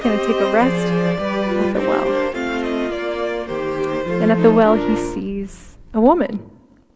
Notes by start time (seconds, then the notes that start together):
0.00 C4 G4 C5 D#5
0.59 F3 G#4 D5
1.18 G3 G4 B4
1.47 F4
1.74 C4 D#4 G4 C5
2.06 A#3 D4
2.32 A3 C4 F4 F5
2.62 D#5
2.89 A#3 D5
3.46 D#3 G4 C5
4.05 F3 A3 F4
4.35 D#4
4.62 A#2 F3 D4 A#4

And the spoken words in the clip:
going to take a rest at the well. And at the well, he sees a woman